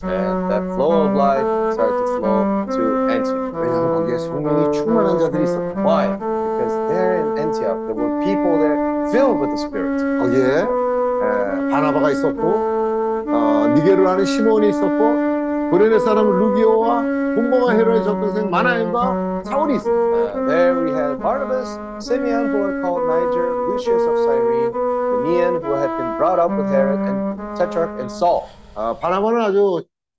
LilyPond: \new Staff \with { instrumentName = "bassoon" } { \time 4/4 \tempo 4 = 68 fis4 g8 a8 b8 g8 c'4 | e4 d8 e8 f8 g8 a4~ | a4 d'2 cis'4 | b4 cis'4 a4 d'4 |
cis'8 d'4. b4 cis'4 | fis4 f8 fis8 gis8 ais8 c'4 | gis4 cis'4 b4 ais4 | b4 e'4 g4 gis4 | }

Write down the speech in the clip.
and that flow of life started to flow to Antioch. 왜냐하면 거기에 성령이 충만한 자들이 있었다. Why? Because there in Antioch, there were people there filled with the Spirit. 거기에 에, 바나바가 있었고 어, 니게를 하는 시몬이 있었고 브레네 사람 루기오와 분봉아 헤로의 젖동생 마나임과 사울이 있었어. Uh, there we had Barnabas, Simeon, who are called Niger, Lucius of Cyrene, Manaen, who had been brought up with Herod, and Tetrarch and Saul. 아, 바나바는 아주